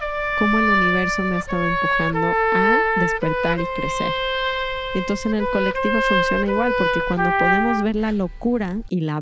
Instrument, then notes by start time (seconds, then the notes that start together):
oboe
0.00 D5
1.47 C#5
2.13 A4
3.21 B4
3.56 C5
5.38 B4
5.74 C5
6.47 B4
7.16 G4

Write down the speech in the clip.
cómo el universo me ha estado empujando a despertar y crecer. Y entonces en el colectivo funciona igual, porque cuando podemos ver la locura y la